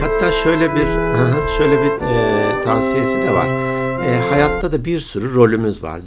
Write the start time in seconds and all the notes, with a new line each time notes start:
0.00 A3 E4 A4 C5
0.67 E3 G#4 B4
1.32 A3 A4 C5
1.98 B3 D4 G4 D5
2.66 C4 E5
3.34 C3
3.97 F3 A4 F5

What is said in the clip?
Hatta şöyle bir şöyle bir e, tavsiyesi de var. E, hayatta da bir sürü rolümüz var.